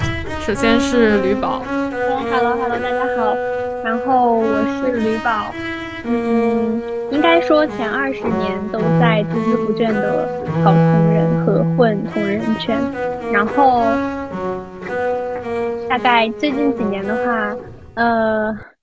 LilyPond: \new Staff \with { instrumentName = "double bass" } { \time 4/4 \tempo 4 = 109 e'8 dis'8 cis'4 c'4 cis'8 b8 | ais4 b2. | cis'4 dis'4 e'4 ais4~ | ais4 b4 gis4 fis4 |
e4 a4 b4 e4~ | e2 e'8 dis'8 cis'8 b8 | ais8 b8 cis'4 fis4 b4 | ais4 gis4 ais8 fis8 b4 | }